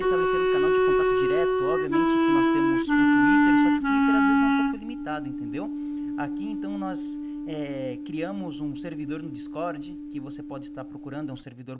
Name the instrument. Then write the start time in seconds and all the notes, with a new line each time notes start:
clarinet
0.00 F#4
1.89 E4
2.86 D4
3.81 C#4
4.73 D4